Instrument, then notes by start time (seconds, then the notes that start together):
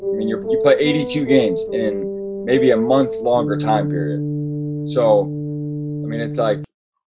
tuba
0.00 G3
0.44 A3
0.82 B3
1.25 A3
1.67 G3
2.49 A3
3.34 D3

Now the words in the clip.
I mean, you you play 82 games in maybe a month longer time period. So, I mean, it's like